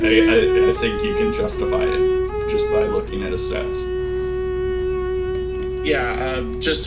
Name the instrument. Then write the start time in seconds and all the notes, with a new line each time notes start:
viola
0.00 E4
0.36 F#4
0.75 G#4
1.53 F#4
2.28 G#4
3.08 F#4